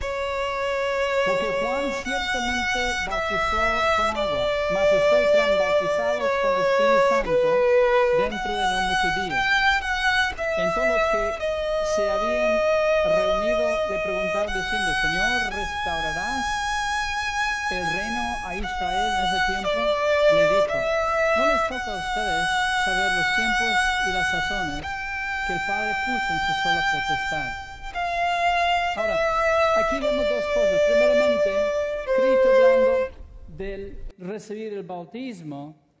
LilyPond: \new Staff \with { instrumentName = "violin" } { \time 4/4 \tempo 4 = 58 cis''2 fis''4 e''4 | d''2 cis''4 b'4 | fis''4 g''8 fis''8 e''4 dis''4~ | dis''2 fis''4 gis''4~ |
gis''2 fis''4 d''4 | e''4 fis''2. | g''2. f''4 | e''4 d''2 c''4 | }